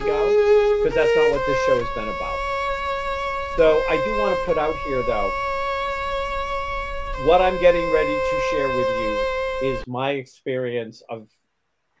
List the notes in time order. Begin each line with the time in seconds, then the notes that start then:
0.00 G#4
0.90 A#4
1.34 C5
1.80 C#5
3.58 C5
4.49 C#5
7.13 C5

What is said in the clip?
go, because that's not what this show has been about. So I do want to put out here, though, what I'm getting ready to share with you is my experience of